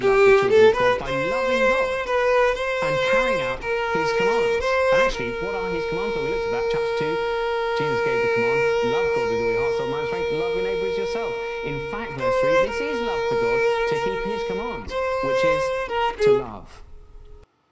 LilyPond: \new Staff \with { instrumentName = "violin" } { \time 4/4 \tempo 4 = 117 g'4 a'8 b'8 c''2 | b'4 c''2 ais'4~ | ais'4 c''4 ais'2~ | ais'1~ |
ais'1~ | ais'2.~ ais'8. c''16~ | c''8. ais'2.~ ais'16~ | ais'4 c''2 ais'8 gis'8 | }